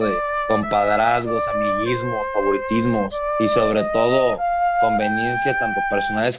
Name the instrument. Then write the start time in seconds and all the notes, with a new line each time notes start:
flute
0.00 D5
0.61 E5
1.25 D5
1.85 C5
3.10 D5
3.73 D#5
4.37 F5
4.99 G5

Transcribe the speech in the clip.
de compadrazgos, amiguismos, favoritismos y sobre todo conveniencias tanto personales